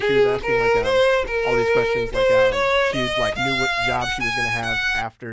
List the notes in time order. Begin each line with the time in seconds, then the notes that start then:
0.00 G#4
0.42 A#4
0.83 C5
1.26 A#4
2.13 C5
2.52 C#5
2.93 D#5
3.35 F5
4.01 F#5
4.20 G#5
4.63 F#5